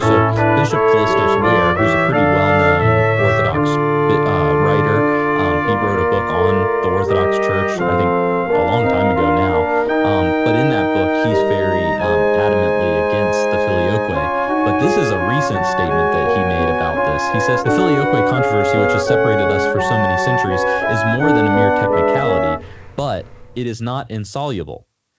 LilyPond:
<<
  \new Staff \with { instrumentName = "trumpet" } { \time 4/4 \tempo 4 = 85 a'8 b'8 cis''4 d''8 e''8 f''4 | e''4 d''2.~ | d''2 dis''4 f''4~ | f''2 g''2 |
ais''4 gis''2.~ | gis''2 a''8 gis''4.~ | gis''4 fis''4 f''4 fis''4 | a''4 gis''4 fis''4 e''4 | }
  \new Staff \with { instrumentName = "horn" } { \time 4/4 e'4 a'4. cis''8 d''4 | cis''4 a'2. | ais'2. a'4 | ais'1~ |
ais'4 c''2. | cis''1~ | cis''8 b'8 a'8 b'8 cis''2~ | cis''4 b'8 e''8 a'8 b'4 cis''8 | }
  \new Staff \with { instrumentName = "trombone" } { \time 4/4 cis'8 d'8 e'4 f'8 g'8 a'4~ | a'8 g'8 f'2.~ | f'2 g'4 c'4 | d'8 dis'8 f'8 d'8 dis'2~ |
dis'1 | f'8 fis'8 gis'8 f'8 fis'2 | f'4 fis'4 gis'4 cis'4 | fis'4. e'8 d'4. cis'8 | }
  \new Staff \with { instrumentName = "tuba" } { \time 4/4 a,4 a8 g8 f8 e8 d4 | a,4 d2 d'4 | ais4 a4 g4 f4 | ais8 c'8 d'8 ais8 dis'2 |
g4 gis2. | cis'8 dis'8 f'8 cis'8 fis8 gis8 ais8 b8 | cis'4 d'4 cis'8 b8 a8 gis8 | fis4 cis'4 d'8 b8 gis8 ais8 | }
>>